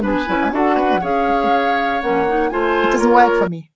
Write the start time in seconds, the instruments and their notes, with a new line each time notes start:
0.00 bassoon B3, clarinet D4, oboe B4, flute G#5
0.25 bassoon C#4, clarinet E4
0.51 bassoon D4, clarinet F#4, oboe A4, flute F#5
0.75 oboe B4
1.00 bassoon C#4, clarinet G#4, oboe C#5, flute F5
2.01 bassoon A#3, clarinet C#4, flute F#5
2.27 clarinet D#4
2.49 bassoon A3, clarinet F4, oboe C5, flute G#5
2.98 bassoon A#3, oboe A#4, flute C#5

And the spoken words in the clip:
you show up. I don't know. I think, oh, it doesn't work for me.